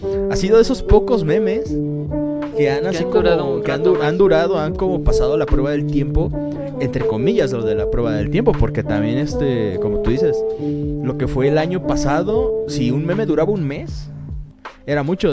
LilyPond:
\new Staff \with { instrumentName = "tuba" } { \time 4/4 \tempo 4 = 142 g4 fis4 g4 a4 | d4 d'4 a4 b8 a8 | gis4 a4 g4 fis8 d8 | a4 d2 d'8 cis'8 |
b8 a8 g4 a4 d4~ | d4 d'4 b4 gis4 | a4 d2 cis'4 | d'4 a4 d2 | }